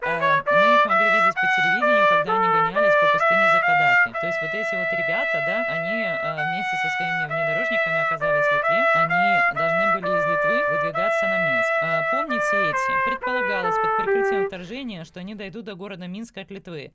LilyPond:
\new Staff \with { instrumentName = "trumpet" } { \time 4/4 \tempo 4 = 132 b'8 cis''8 d''4 e''4 fis''4 | d''4 a'4 d''4 e''4 | f''4 e''2.~ | e''2 fis''2 |
e''2 d''4 e''4 | f''4 e''4 d''2 | e''2. d''4 | c''4 b'4 a'4 g'4 | }